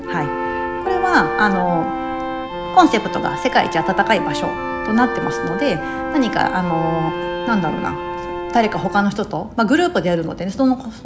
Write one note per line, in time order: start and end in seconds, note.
0.00 0.83 C4
0.00 1.66 F4
0.00 0.82 A4
0.00 0.83 A5
0.82 1.65 A#3
0.82 1.64 D5
0.82 2.47 G5
1.65 2.47 C4
1.65 2.48 E4
1.65 4.11 C5
2.47 3.32 F3
2.47 5.76 F4
2.47 4.94 A5
3.32 3.73 F4
3.74 4.13 E4
4.13 4.54 D4
4.13 5.79 D5
4.54 4.94 C4
4.94 5.75 A#3
4.94 6.59 G5
5.75 6.58 C4
5.75 6.58 E4
5.75 9.04 C5
6.59 8.24 F3
6.59 9.04 F4
6.59 9.04 A5
8.24 9.04 F4